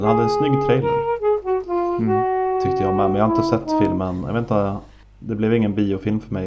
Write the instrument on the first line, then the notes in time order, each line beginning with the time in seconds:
saxophone
0.00 G#4
0.80 A#4
1.19 G#4
1.41 F#4
1.64 F4
2.02 F#4
3.22 E4
3.63 D#4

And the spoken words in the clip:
Den hade en snygg trailer. Mm. Tyckte jag med. Men jag har inte sett filmen. Jag vet inte. Det blev ingen biofilm för mig.